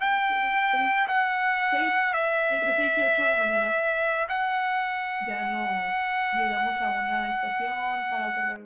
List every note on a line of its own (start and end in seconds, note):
0.00 1.07 G5
1.07 2.13 F#5
2.13 4.27 E5
4.29 8.56 F#5